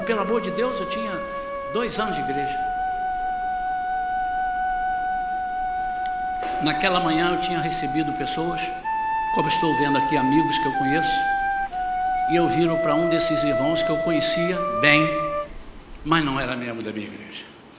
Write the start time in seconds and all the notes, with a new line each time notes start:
0.00 C#5
1.91 F#5
8.82 A5
10.73 G5
11.70 F#5
12.63 E5
14.52 D5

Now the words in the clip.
Pelo amor de Deus, eu tinha dois anos de igreja. Naquela manhã eu tinha recebido pessoas, como estou vendo aqui, amigos que eu conheço, e eu viro para um desses irmãos que eu conhecia bem, mas não era membro da minha igreja.